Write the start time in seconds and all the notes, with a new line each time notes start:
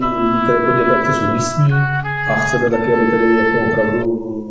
0.00 E4
1.69 F#4
2.03 G#4
2.72 A4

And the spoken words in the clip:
lidí, kteří chodí do akce, jsou místní a chceme taky, aby tady jako opravdu